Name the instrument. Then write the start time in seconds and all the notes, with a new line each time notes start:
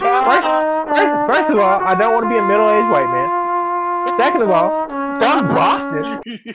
trombone
0.00 G4
0.24 F4
0.43 D#4
0.86 D4
1.32 D#4
1.56 F4
1.79 F#4
2.22 F4
4.44 D#4
4.88 C#4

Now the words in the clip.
First, first, first of all, I don't want to be a middle-aged white man. Second of all, fuck Boston. you,